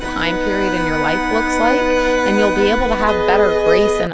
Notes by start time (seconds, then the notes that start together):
0.00 B3 D#4 B4 F#5
3.04 G#4 D#5